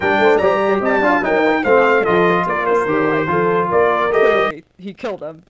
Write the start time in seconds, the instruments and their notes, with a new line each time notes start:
0.00 tuba G3, trombone D4, horn A#4, trumpet G5
0.18 tuba A3, horn C5
0.37 tuba G3, trombone G4, horn D5, trumpet A#5
0.80 tuba C4, horn D#5, trumpet A5
0.99 tuba D4, trombone F4, horn F5
1.22 trombone D#4, tuba D#4, horn A#4, trumpet G5
1.63 tuba A3, trombone C4, horn C5, trumpet F5
2.03 tuba F3, trombone F4, horn A4, trumpet D#5
2.46 tuba A#3, horn A#4, trumpet D5
2.66 trumpet C5
2.85 tuba D#3, trombone G4
3.27 tuba F3, trombone F4, horn A4
3.69 tuba A#3, horn A#4, trumpet D5
4.11 tuba A3, trombone G4, trumpet D#5
4.31 tuba G3